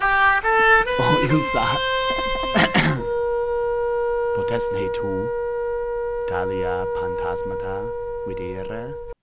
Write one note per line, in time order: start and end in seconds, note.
0.00 0.41 G4
0.43 0.85 A4
0.85 1.28 B4
1.29 2.97 C5
2.97 9.13 A#4